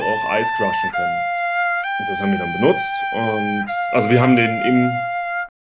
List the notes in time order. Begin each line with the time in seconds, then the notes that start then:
0.00 A5
0.93 F5
1.83 G5
3.67 F5